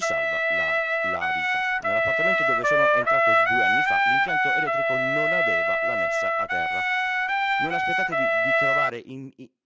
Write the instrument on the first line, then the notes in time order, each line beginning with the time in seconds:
trumpet
0.01 E5
1.20 F#5
1.83 E5
2.62 D5
3.05 E5
3.46 F#5
3.86 G5
4.27 F#5
4.66 E5
6.48 F#5
7.28 G5
7.70 F#5
8.11 E5